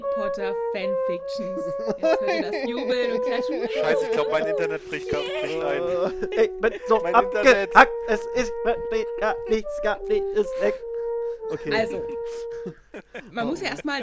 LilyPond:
\new Staff \with { instrumentName = "horn" } { \time 4/4 \tempo 4 = 150 cis''4 ais'4 c''4 cis''4~ | cis''4 c''4 gis'8 ais'8 b'4~ | b'4 a'2 gis'4 | fis'1~ |
fis'4 b'2 ais'4~ | ais'1 | d''4 g'4 c''4 ais'4~ | ais'8 a'8 ais'2. | }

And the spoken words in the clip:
Potter Fanfictions. Jetzt hört ihr das Jubeln und Klatschen. Scheiße, ich glaube, mein Internet bricht, bricht ein. Äh, ey, mit so Mein abgehackt. Es ist ja, nichts, gar nichts ist weg. Okay. Also, man muss ja erstmal